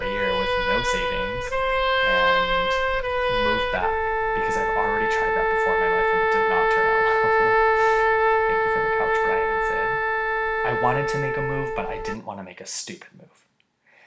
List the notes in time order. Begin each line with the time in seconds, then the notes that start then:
0.00 B4
1.51 C5
3.02 B4
3.81 A4